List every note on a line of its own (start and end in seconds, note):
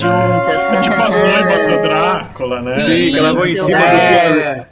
0.00 1.09 C#4
0.00 0.55 F4
0.00 2.18 C#5
0.00 1.10 F5
0.55 1.09 F#4
1.10 2.19 G#3
1.10 2.20 G#4
1.10 2.21 D#5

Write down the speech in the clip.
juntas. É tipo as noivas do Drácula, né? Sim, que ela vai em cima É.